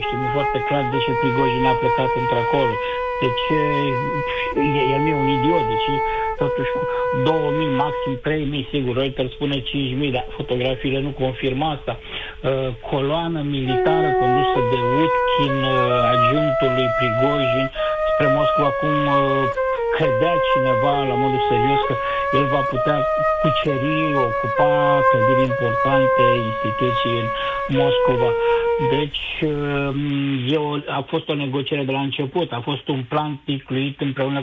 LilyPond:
\new Staff \with { instrumentName = "flute" } { \time 4/4 \tempo 4 = 66 gis'4 ais'2 b'4~ | b'4 a'2 b'4~ | b'4 a'2.~ | a'2. fis'4 |
b'4 cis''8 dis''8 e''4. dis''8~ | dis''8 cis''4 c''16 ais'16 c''4 gis'4 | cis''4 dis''4 cis''4 c''4 | cis''8 c''8 cis''4. b'8 ais'4 | }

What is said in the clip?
știm. E foarte clar de ce Prigojin a plecat într-acolo, de ce el nu e un idiot, deci totuși cu 2000, maxim 3000, sigur, Reuters spune 5000, dar fotografiile nu confirmă asta. Uh, coloană militară condusă de Utkin, uh, adjunctul lui Prigojin, spre Moscova, cum uh, credea cineva la modul serios că el va putea cuceri, ocupa clădiri importante, instituții în Moscova. Deci eu, um, a fost o negociere de la început, a fost un plan ticluit împreună